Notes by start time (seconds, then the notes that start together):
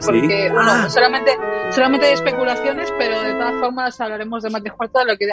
0.00 E3 E4 G#4 B4
0.90 A3 A4 C#5
1.37 G#3 F#4 D#5
1.63 F#3
1.81 G#3 E4 B4 E5
2.06 E3
2.28 B3 D#4 F#5
2.51 A4
2.73 C#4 E4 G#4 E5
3.20 C4 A4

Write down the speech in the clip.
Sí. Porque, Ah. solamente, solamente hay especulaciones, pero de todas formas hablaremos de Matrix 4, de lo que